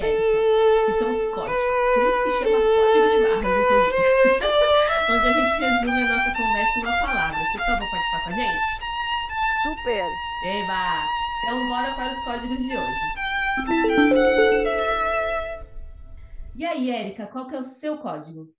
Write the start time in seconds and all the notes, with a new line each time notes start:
0.01 A4
1.47 B4
2.44 A4
3.42 B4
3.91 C5
4.41 D5
4.88 E5
5.60 F5
5.86 G5
6.34 A5
6.85 F5
7.07 G5
7.32 A5
7.58 F5
7.80 A#5
8.30 A5
8.80 A#5
9.29 A5
9.76 A#5
12.69 A5
13.16 G5
13.67 A5
13.88 G5
14.15 F#5
14.64 E5